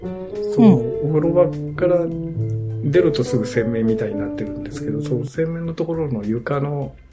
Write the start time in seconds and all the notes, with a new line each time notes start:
0.02 F#3
0.30 G#3
0.60 A3
1.15 D3
1.78 E3
2.34 A2
2.93 A3
3.25 B3
3.54 C#4
3.82 A3
4.10 D4
4.72 D3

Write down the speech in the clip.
その、お風呂場から出るとすぐ洗面みたいになってるんですけど、その洗面のところの床の、